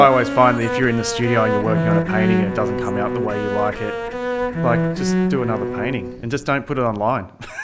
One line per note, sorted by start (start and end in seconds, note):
0.00 0.61 C#4
0.61 0.82 B3
0.84 1.23 A#3
1.23 1.65 B3
1.65 2.06 E3
2.07 2.46 F#3
2.46 3.29 B2
3.30 3.72 B3
3.74 4.12 A#3
4.12 4.53 B3
4.54 4.95 E3
4.96 5.35 F#3
5.35 6.18 B2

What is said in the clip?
I always find that if you're in the studio and you're working on a painting and it doesn't come out the way you like it, like just do another painting and just don't put it online.